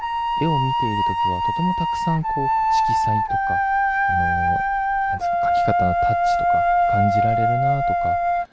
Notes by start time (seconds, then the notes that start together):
0.00 A#5
2.22 A5
3.27 G5
5.19 F5